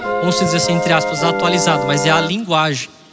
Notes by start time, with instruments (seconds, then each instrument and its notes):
0.00 tuba G#3, trombone F4, horn C5, trumpet F5
0.61 trombone D#4
1.15 tuba G3, trombone D4, horn B4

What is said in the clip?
vamos dizer assim entre aspas, atualizada, mas é a linguagem,